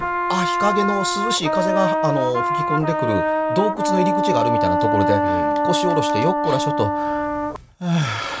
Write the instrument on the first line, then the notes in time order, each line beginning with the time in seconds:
trombone
0.00 F4
1.43 D#4
2.34 F4
2.82 D#4
3.76 D4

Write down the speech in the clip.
あ、日陰の涼しい風が、あのー吹き込んでくる洞窟の入り口があるみたいなところで、腰を下ろしてよっこらしょと、